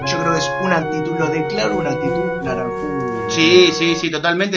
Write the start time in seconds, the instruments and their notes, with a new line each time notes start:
0.00 tuba C#3, trombone F4, horn C#5, trumpet G#5
0.80 tuba D#3, trombone F#4, horn A#4, trumpet F#5
1.20 tuba C#3
1.59 tuba D#3, horn B4
2.02 tuba F3
2.41 tuba F#3, horn A#4, trumpet C#5